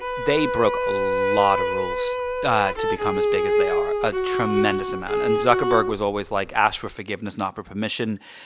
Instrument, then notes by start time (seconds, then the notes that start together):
violin
0.00 B4
2.75 A4
2.98 G#4
4.11 F#4
5.07 G#4
5.49 F#4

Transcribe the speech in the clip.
they broke a lot of rules uh, to become as big as they are, a tremendous amount. And Zuckerberg was always like, ask for forgiveness, not for permission.